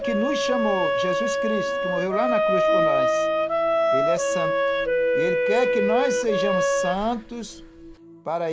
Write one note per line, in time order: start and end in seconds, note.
0.00 2.09 C#5
2.09 3.48 D#5
3.48 4.17 E5
4.17 4.86 C#5
4.86 6.25 B4
6.27 6.97 C#5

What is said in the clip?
que nos chamou, Jesus Cristo, que morreu lá na cruz por nós, ele é santo. E ele quer que nós sejamos santos para